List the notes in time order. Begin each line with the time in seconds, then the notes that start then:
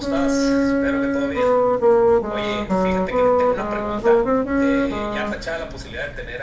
0.00 C#4
1.34 B3
1.80 A#3
2.21 G#3
2.68 F#3
3.10 B3
3.56 G#3
4.02 A#3
4.24 C4
4.44 C#4
4.89 G#3